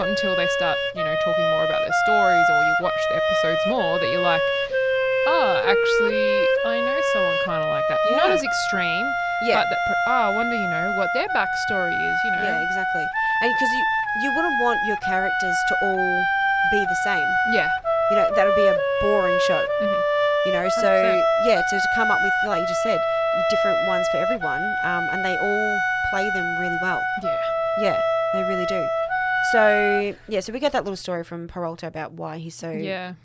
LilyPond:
\new Staff \with { instrumentName = "clarinet" } { \time 4/4 \tempo 4 = 64 cis''4 dis''4 f''4 dis''4 | cis''4 c''4 ais'8 c''8 cis''4 | dis''4 f''2. | fis''2 a''4 gis''4 |
fis''4 g''4 fis''4 e''8 d''8 | cis''4 d''4 e''4 fis''4 | e''2 fis''2~ | fis''4 e''2 fis''4 | }